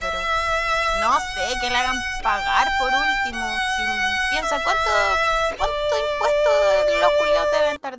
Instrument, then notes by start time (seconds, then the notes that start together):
violin
0.01 E5
1.11 F#5
2.22 G5
3.32 F#5
4.41 E5
5.58 D5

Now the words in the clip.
pero no sé, que le hagan pagar por último. Si piensa cuánto cuánto impuestos los culiados deben estar